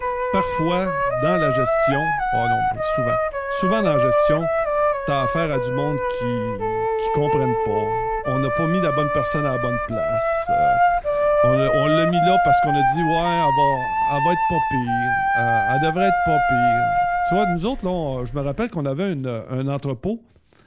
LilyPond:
\new Staff \with { instrumentName = "flute" } { \time 4/4 \tempo 4 = 109 b'4. cis''8 dis''4 e''8 gis''8 | fis''4 dis''4 cis''4 d''4 | e''8 d''8 cis''4 b'2 | a'2. d''4~ |
d''2 e''4 f''4 | d''4 dis''4 f''4 g''8 gis''8 | ais''4 a''2 g''4~ | g''4 f''2. | }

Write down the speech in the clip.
parfois, dans la gestion, oh non, mais souvent, souvent dans la gestion, t'as affaire à du monde qui, qui comprennent pas. On n'a pas mis la bonne personne à la bonne place. Euh, on, l'a- mis là parce qu'on a dit, ouais, elle va, elle être pas pire. Euh, elle devrait être pas pire. Tu vois, nous autres, là, je me rappelle qu'on avait une- un entrepôt,